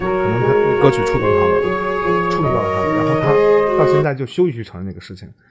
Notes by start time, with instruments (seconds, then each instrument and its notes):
0.00 tuba F#3, viola F#4, saxophone A#4, trumpet C#5
0.40 tuba G#3
0.79 tuba A#3
1.20 tuba G#3, saxophone C5
1.61 tuba F#3, viola G#4, saxophone C#5
2.04 tuba F3
2.42 tuba F#3, viola A#4, trumpet D#5
2.83 tuba D#3
3.22 tuba G#3, viola G#4, saxophone C5
3.67 viola F#4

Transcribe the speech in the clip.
可能他那歌曲触动他了，触动到了他，然后他到现在就羞于去承认这个事情，